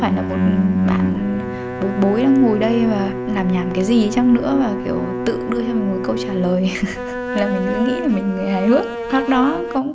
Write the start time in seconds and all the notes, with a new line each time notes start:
0.00 F#2
1.16 B2
6.94 B3
8.09 A#3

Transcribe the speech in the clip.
phải là một ừ, bạn bối bối đang ngồi đây và làm nhảm cái gì chăng nữa? Và, kiểu, tự đưa cho mình một câu trả lời. Là mình cứ nghĩ là mình người hài hước. Hoặc đó, cũng